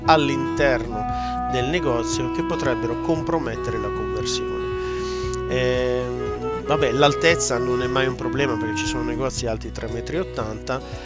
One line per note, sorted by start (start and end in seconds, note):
0.00 0.86 E4
0.86 1.73 B3
1.73 3.50 E4
3.51 6.15 F#4
6.15 6.37 G#4
6.39 6.61 A4
6.63 7.48 G#4
7.48 8.14 F#4
8.17 8.35 E4
8.35 9.24 D#4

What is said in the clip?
all'interno del negozio che potrebbero compromettere la conversione. Eh, vabbè, l'altezza non è mai un problema perché ci sono negozi alti 3,80